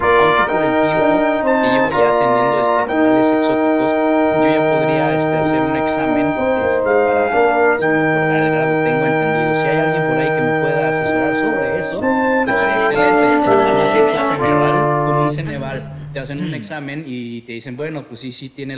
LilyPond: <<
  \new Staff \with { instrumentName = "trumpet" } { \time 4/4 \tempo 4 = 125 d''4 g''2 a''4 | ais''2 g''2~ | g''1~ | g''2~ g''16 f''4.~ f''16~ |
f''16 g''2.~ g''8.~ | g''1~ | g''4 a''4 g''4 f''4 | e''2 d''2 | }
  \new Staff \with { instrumentName = "horn" } { \time 4/4 ais'2. c''4 | d''2 ais'2~ | ais'1~ | ais'4~ ais'16 c''2 ais'8.~ |
ais'1~ | ais'1~ | ais'4 c''4 ais'8 a'4. | ais'4 a'2. | }
  \new Staff \with { instrumentName = "trombone" } { \time 4/4 f'4 dis'2. | f'2 dis'2~ | dis'1~ | dis'2.~ dis'16 d'8.~ |
d'16 dis'2.~ dis'8.~ | dis'1~ | dis'2 e'4 d'4~ | d'4. cis'8 f'2 | }
  \new Staff \with { instrumentName = "tuba" } { \time 4/4 ais4 dis'4 d'4 c'4 | ais2 dis'2~ | dis'4 dis2~ dis16 dis'8.~ | dis'8. d'8 c'8 ais8 gis4 ais8.~ |
ais16 dis2.~ dis8.~ | dis2. dis'4 | cis'4 c'4 cis'4 d'4 | g4 a4 d2 | }
>>